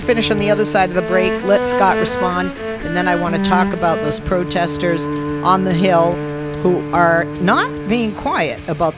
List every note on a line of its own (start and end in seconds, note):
0.00 0.93 D3
0.95 1.40 A3
1.40 1.86 B3
1.86 2.07 A3
2.07 2.30 B3
2.32 2.55 C#4
2.56 2.79 A3
2.81 3.26 D4
3.26 3.72 G3
3.73 4.18 A3
4.18 8.84 D3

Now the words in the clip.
finish on the other side of the break. Let Scott respond, and then I want to talk about those protesters on the Hill who are not being quiet about